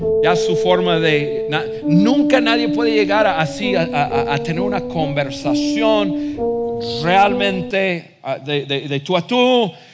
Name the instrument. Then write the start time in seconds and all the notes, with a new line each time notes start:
tuba
0.00 A3
1.81 D4
3.16 C#4
3.62 B3
4.10 A#3
4.56 B3
4.99 C#4
5.43 D4
6.37 A#3
7.27 B3